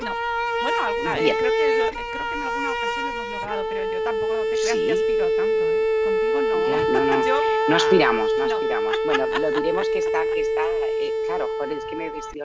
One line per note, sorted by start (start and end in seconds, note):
0.00 1.15 A#4
1.15 1.92 A4
1.93 3.47 A#4
3.48 12.33 A4